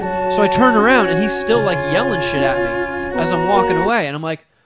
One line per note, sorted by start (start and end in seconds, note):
0.00 0.77 F#3
0.00 1.56 F#4
0.00 3.89 C#5
0.00 0.78 A5
0.77 1.54 C#4
0.77 3.12 G#5
1.54 2.32 C#3
1.54 3.11 F4
2.36 3.13 C#4
3.11 3.51 B3
3.11 3.88 F#4
3.11 3.89 A#5
3.51 3.89 A#3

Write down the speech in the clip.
So I turn around, and he's still like yelling shit at me as I'm walking away, and I'm like,